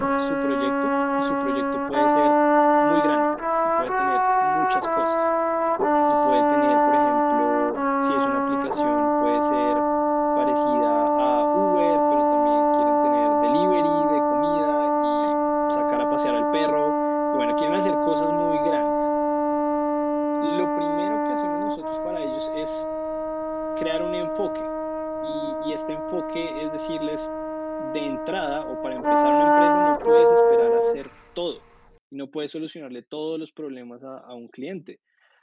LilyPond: \new Staff \with { instrumentName = "trombone" } { \time 4/4 \tempo 4 = 62 cis'2 d'4. e'8 | fis'4 e'4 d'2 | cis'4 d'2.~ | d'1~ |
d'1~ | d'2~ d'8 dis'4.~ | dis'1~ | dis'2 d'4 ais4 | }